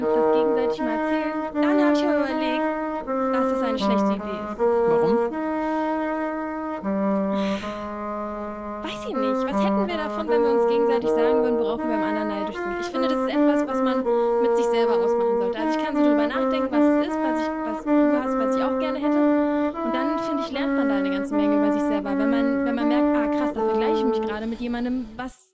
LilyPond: \new Staff \with { instrumentName = "bassoon" } { \time 4/4 \tempo 4 = 79 dis4 dis'4 d'4 dis'4 | c'4 g8 gis8 ais4 dis'4~ | dis'4 g4 gis2 | c'8 g8 gis8 ais4 dis4 dis'8~ |
dis'8 f'8 c'8 d'8 c'8 ais4.~ | ais8 dis'8 d'8 c'8 d'8 dis'4 d'8 | c'4 d'4 e'4 cis'4 | d'4 cis'4 d'4 a4 | }